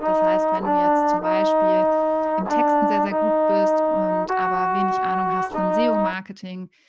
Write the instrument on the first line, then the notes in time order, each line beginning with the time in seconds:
trombone
0.00 D#4
0.65 D4
1.22 D#4
2.48 D4
3.09 D#4
4.28 F#4
5.53 D#4